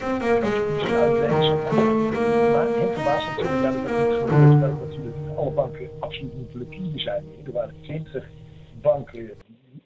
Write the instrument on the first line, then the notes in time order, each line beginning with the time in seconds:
double bass
0.01 C4
0.20 A#3
0.42 G#3
0.87 A#3
1.30 D#3
1.70 A3
2.14 A#3
2.96 D#4
3.43 C4
3.86 A#3
4.30 D3
4.73 D#3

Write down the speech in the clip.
de economische crisis uitbreekt, zeg maar. ja, Maar hem verbaast natuurlijk ja, dat dat niet gebeurt, omdat het natuurlijk alle banken absoluut niet liquide zijn meer. Er waren twintig banken die,